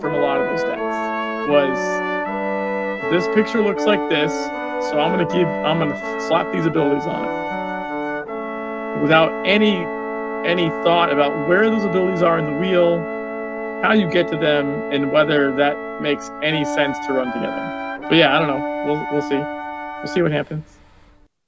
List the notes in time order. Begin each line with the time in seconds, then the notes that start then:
0.00 G#3 B3 E4 B4
0.74 A3 C#5
1.48 F#3 D4 F#4 D5
2.25 G3 B4 E5
2.98 A3 C#4 A4
3.73 D4 F#5
4.11 C#4
4.51 B3 B4
4.88 A3
5.27 G3 E5
5.99 A3 C#4 A4
6.73 D3 D4 F#5
7.11 E3
7.49 F#3
7.87 D3
8.25 A3 C#4 E5
16.48 D4 F#5
17.23 C#4 E4 G5
17.99 D4 F#5